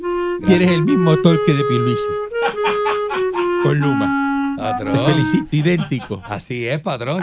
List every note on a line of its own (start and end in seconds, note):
0.00 0.39 F4
0.39 0.60 D#4
0.64 0.85 F4
0.85 1.24 F#4
1.24 2.28 G#4
2.30 2.51 A#4
2.53 3.11 G#4
3.11 3.32 F#4
3.32 3.74 F4
3.77 4.59 C#4
4.59 4.79 B3
4.81 5.01 C#4
5.01 5.43 D#4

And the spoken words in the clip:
Gracias. Tienes el mismo torque de Pierluisi. Con Luma. Patrón. Te felicito, idéntico. Así es, patrón.